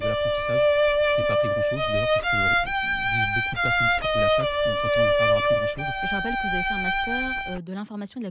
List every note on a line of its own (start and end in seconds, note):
0.00 1.77 D5
1.77 2.21 D#5
2.23 2.65 F5
2.65 3.54 G5
3.55 4.00 F5
4.01 4.41 D#5
4.41 5.75 D5
5.77 7.55 G5